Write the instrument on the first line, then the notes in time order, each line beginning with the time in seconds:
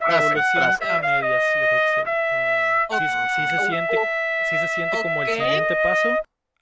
trumpet
0.00 E5
0.35 F#5
0.80 E5
1.02 F5
1.22 D#5
2.05 E5
2.91 F#5
3.71 E5
5.39 D#5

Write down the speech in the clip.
Frase, evolución frase. a medias, yo creo que sería. Mm. Sí, se siente, sí se siente como el siguiente paso.